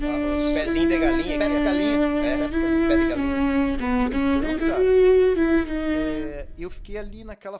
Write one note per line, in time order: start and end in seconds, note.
0.00 0.63 D4
0.65 1.26 E4
1.26 2.51 D4
2.51 3.14 E4
3.14 3.78 C#4
3.79 4.11 B3
4.12 4.42 C#4
4.42 4.58 D#4
4.59 4.73 E4
4.73 5.35 F#4
5.35 5.66 E4
5.66 6.29 D#4